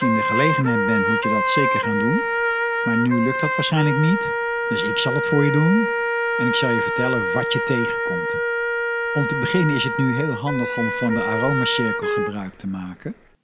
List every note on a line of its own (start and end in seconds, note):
0.00 0.62 C5
0.64 1.22 A#4
1.22 1.82 C5
1.82 3.07 A#4
3.10 3.72 C5
3.75 10.46 A#4
10.46 11.09 B4
11.09 12.01 A#4
12.01 12.33 G#4